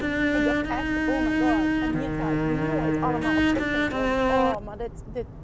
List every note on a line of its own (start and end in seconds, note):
0.00 0.64 D4
0.64 1.94 D#4
1.94 3.22 D#3
3.22 3.54 D#4
3.58 3.91 D4
3.91 4.55 C4